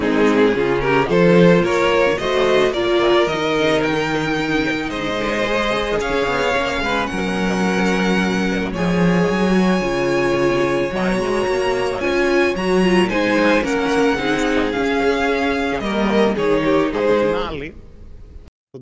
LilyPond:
<<
  \new Staff \with { instrumentName = "violin" } { \time 4/4 \tempo 4 = 110 gis'4. ais'8 c''4 cis''4 | dis''4 d''4 dis''4 g''4~ | g''4 dis''2 f''4~ | f''4 fis''2. |
gis''1 | ais''2 gis''4 ais''4 | gis''4 fis''2 f''4~ | f''4 dis''4 cis''4 c''4 | }
  \new Staff \with { instrumentName = "violin" } { \time 4/4 dis'4 f'8 g'8 a'4 ais'4 | c''4 ais'2.~ | ais'4 c''2 cis''4~ | cis''8 b'8 ais'2. |
cis''1~ | cis''1 | c''4 ais'4 gis'2~ | gis'4 ais'4 gis'8 g'8 gis'4 | }
  \new Staff \with { instrumentName = "viola" } { \time 4/4 c'4 cis'4 f'2 | fis'4 f'4 dis'2~ | dis'2 gis'2 | cis'1 |
gis'4. fis'8 f'2 | fis'2 f'4 fis'8 f'8 | dis'4 cis'4 dis'4 cis'4~ | cis'4 ais4 dis'2 | }
  \new Staff \with { instrumentName = "cello" } { \time 4/4 gis4 cis4 f4 ais4 | a4 ais4 dis2~ | dis4 gis2 cis'8 b8 | ais8 gis8 fis2. |
f4 fis4 cis2 | fis8 gis8 ais4 cis'4 fis4 | gis4 ais4 c'4 cis'4~ | cis'4 g4 dis4 gis4 | }
>>